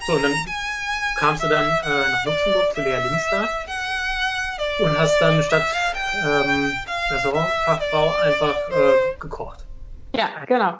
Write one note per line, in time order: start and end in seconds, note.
0.00 0.46 A#5
0.46 1.38 G#5
1.39 1.82 E5
1.82 2.25 F#5
2.25 2.71 D5
2.75 3.66 E5
3.67 4.58 F#5
4.58 5.49 D5
5.49 5.72 E5
5.72 5.93 F5
5.93 6.85 G5
6.87 7.32 F5
7.34 7.79 E5
7.79 8.70 D5
8.70 9.16 C5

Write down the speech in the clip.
So, und dann kamst du dann äh, nach Luxemburg zu Lea Linster und hast dann statt ähm, Restaurantfachfrau einfach äh, gekocht. Ja, genau.